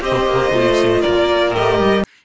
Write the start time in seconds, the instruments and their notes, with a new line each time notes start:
0.00 cello C4, viola G4, violin C5 D#5
0.26 cello A#3
0.51 cello A3, viola F4
1.01 cello A#3, violin A#4 D5
1.55 cello A3, viola G4, violin D#5
1.79 cello G3